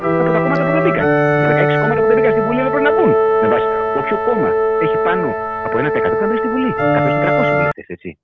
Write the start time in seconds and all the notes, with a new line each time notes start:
0.00 E3 G4 B4 E5
0.48 C#5
0.98 D3 A4 D5 F#5
1.94 A3 C#5 E5
6.76 D3 D5 F5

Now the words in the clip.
από τα κόμματα που δεν μπήκαν. Τα 16 κόμματα που δεν μπήκαν στη Βουλή δεν πρέπει να μπουν. Με βάση. Όποιο κόμμα έχει πάνω από 1% πρέπει να μπει στη Βουλή. Καθώς 400 βουλευτές, έτσι.